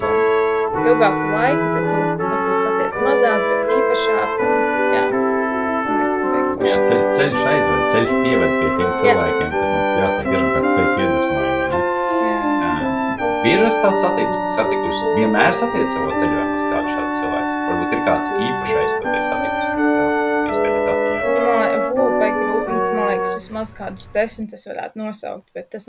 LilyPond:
<<
  \new Staff \with { instrumentName = "trumpet" } { \time 4/4 \tempo 4 = 82 cis''4 b'2 a'4 | d''4 c''4 b'4 a'4~ | a'4 g'4 d''4 e''4 | fis''4 g''4 e''8 f''8 g''4 |
a''2 g''4 ais''4~ | ais''2 a''2~ | a''2 g''4 fis''4 | e''2 d''4 cis''4 | }
  \new Staff \with { instrumentName = "horn" } { \time 4/4 a'2 gis'4 a'4 | b'4. a'4 g'4 fis'16 e'16 | fis'4 d'4 g'2 | a'4 b'4 g'4 c''4~ |
c''4 d''2.~ | d''1~ | d''2. a'4 | b'4 cis''4 fis'8 gis'8 ais'4 | }
  \new Staff \with { instrumentName = "trombone" } { \time 4/4 e'4 fis'4 e'8 d'8 cis'4 | b8 e'4. d'4 e'4 | d'8 c'8 b4 d'4 c'4~ | c'4 d'4 c'4. g'8 |
f'4. e'8 d'2~ | d'4 g'2 fis'4~ | fis'2 d'2~ | d'4 cis'4 d'4 fis'4 | }
  \new Staff \with { instrumentName = "tuba" } { \time 4/4 a4 dis4 e4 fis4 | gis4 a4 b4 c'4 | d'4 g4 b4 c'4 | a4 g4 c'8 d'8 e'4 |
f'8 e'8 d'8 c'8 ais8 a8 g8 fis8 | g8 a8 ais8 c'8 d'2~ | d'4 g8 a8 b8 cis'8 d'4 | gis4 ais4 b4 fis4 | }
>>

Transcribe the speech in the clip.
un ilgāku laiku, tad tu varbūt satiec mazāk, bet īpašāk, un, jā, man liekas, ka beig Jā, forši. ceļ, ceļš aizved, ceļš pieved pie tiem cilvēkiem, kas mums jāsteig. Tiešām, kā tu teici, iedvesmoja, vai ne? Jā. Uh, Bieži esmu tāds satic, satikusi, vienmēr satiec savos ceļojumos kādu šādu cilvēku. Varbūt ir kāds īpašais, ko te satikusi, kas um, iespējas atmiņā. Man, lie- fū, vai grūti, man liekas, vismaz kādus desmit es varētu nosaukt, bet es